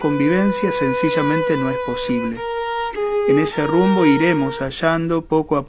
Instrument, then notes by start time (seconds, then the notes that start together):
violin
0.00 B4
2.35 A#4
2.95 G#4
3.52 A#4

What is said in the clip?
convivencia sencillamente no es posible. En ese rumbo iremos hallando poco a